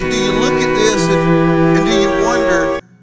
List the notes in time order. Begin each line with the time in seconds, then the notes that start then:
0.00 D#3 B3 F#4 B4
0.93 E3 E4 G4
1.85 A#3 C#5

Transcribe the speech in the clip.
do you look at this and, and do you wonder,